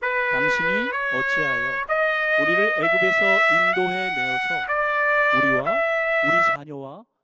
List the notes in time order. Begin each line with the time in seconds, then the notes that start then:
0.02 B4
0.92 C#5
1.88 D#5
2.81 E5
3.73 F#5
4.67 D5
5.65 E5